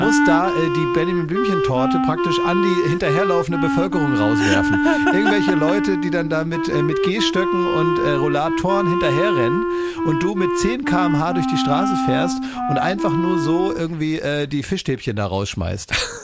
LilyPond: \new Staff \with { instrumentName = "clarinet" } { \time 4/4 \tempo 4 = 139 d'4 f'2 g'4 | c'4 f'2 g'4 | cis'4 d'2.~ | d'2. e'8 f'8 |
g'8 e'8 f'2~ f'8 e'8 | f'2. e'4 | f'4 d'4 c'2~ | c'4 b4 e'2 | }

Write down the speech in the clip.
musst da äh, die Benjamin Blümchen Torte praktisch an die hinterherlaufende Bevölkerung rauswerfen. Irgendwelche Leute, die dann da mit, äh, mit Gehstöcken und äh, Rollatoren hinterherrennen und du mit 10 kmh durch die Straße fährst und einfach nur so irgendwie äh, die Fischstäbchen da rausschmeißt.